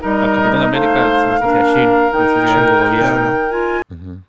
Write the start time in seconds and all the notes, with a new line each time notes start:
0.00 G3 D#4 A#4 D#5
0.71 A3 C5 F5
1.40 A#3 D4 A#4
2.11 D#3 D#4 G5
3.50 F4 G#5